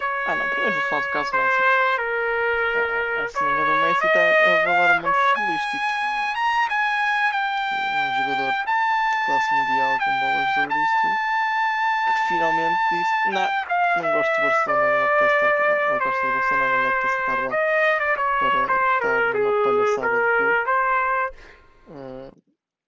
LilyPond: \new Staff \with { instrumentName = "trumpet" } { \time 4/4 \tempo 4 = 90 cis''2 c''4 ais'4~ | ais'4 cis''4 dis''4 f''8 cis''8 | gis''4. ais''8 gis''4 g''4~ | g''4 a''2 g''4 |
a''1 | g''8 f''8 e''4 d''2 | c''2~ c''16 dis''8. d''16 cis''8. | c''8 ais'8 gis'4 ais'4 c''4 | }